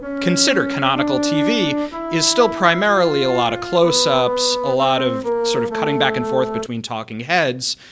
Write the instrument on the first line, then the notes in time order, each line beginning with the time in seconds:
bassoon
0.00 C#4
0.94 D4
1.91 E4
2.86 F4
3.81 B3
4.77 C4
5.23 A#3
5.69 A3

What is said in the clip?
consider canonical TV is still primarily a lot of close-ups, a lot of sort of cutting back and forth between talking heads